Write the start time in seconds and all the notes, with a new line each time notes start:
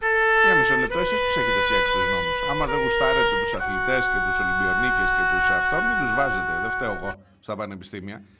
0.01 A4
0.90 B4
2.67 A#4
3.59 F#4